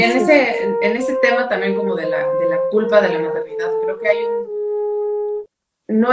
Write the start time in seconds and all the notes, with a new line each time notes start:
0.00 F4
0.49 A#4
0.98 C5
1.50 A#4
2.00 C5
2.73 A#4
3.48 A4
3.96 A#4
4.44 G#4